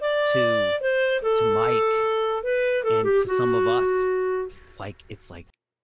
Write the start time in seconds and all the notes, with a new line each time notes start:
0.00 D5
0.81 C5
1.22 A4
2.43 B4
2.83 A4
3.04 G4
3.26 F#4